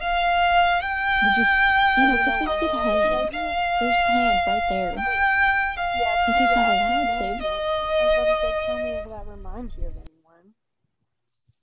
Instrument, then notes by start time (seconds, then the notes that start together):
violin
0.00 F5
0.81 G5
2.46 D#5
3.33 F5
4.96 G5
5.76 F5
7.40 D#5